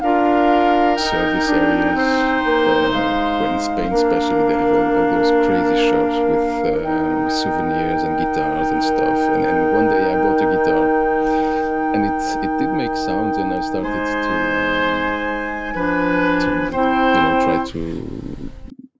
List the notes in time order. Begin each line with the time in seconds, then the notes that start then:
0.00 D4 F4 A#4 F5
0.95 D#4 G5
1.45 D4
1.94 C4 C5
2.44 A#3
2.91 G#3 F5
3.90 A#3 D4 A#4
6.80 D#4 G5
8.73 D#3
13.80 G#3 C5 G#5
15.74 F3 D4 B4
16.71 C4 E4 C5 G5